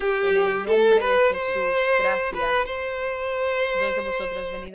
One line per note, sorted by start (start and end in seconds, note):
0.00 0.66 G4
0.67 1.00 A4
1.00 1.32 B4
1.32 2.32 C5
2.34 2.65 B4
2.65 4.65 C5